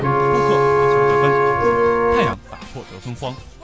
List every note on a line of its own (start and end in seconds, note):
0.00 1.56 C#3
0.00 2.33 F4
0.00 1.56 G#4
0.00 2.33 C#5
1.57 2.33 A#3
1.57 2.33 A#4